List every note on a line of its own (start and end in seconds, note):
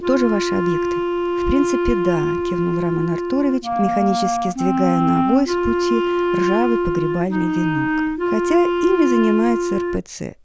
0.00 3.62 F4
3.62 4.53 A#3
4.55 5.45 C4
5.45 7.27 F4
7.28 8.17 D#4
8.17 9.98 F4